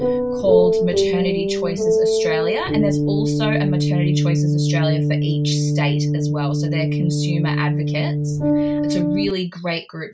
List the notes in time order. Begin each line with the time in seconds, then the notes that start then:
0.00 B3
0.47 A3
0.92 G3
1.77 A3
2.67 D3
8.40 D4